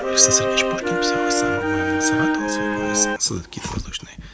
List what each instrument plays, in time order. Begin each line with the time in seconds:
0.00 cello C4, clarinet G4 C5 D#5
0.80 cello D4, clarinet F4 A#4 F5
1.59 clarinet D#4 G5, cello D#4
2.37 cello G#3, clarinet C5 G#5
2.79 clarinet G5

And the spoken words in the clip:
Александр Сергеевич Пушкин писал, сам обманывал Саратов, он голове создает какие-то воздушные